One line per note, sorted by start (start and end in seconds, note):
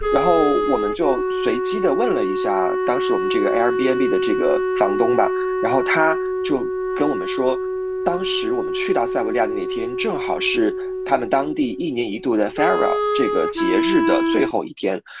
0.00 0.97 G#4
0.98 12.56 F#4
12.56 13.53 G#4
13.55 14.51 E4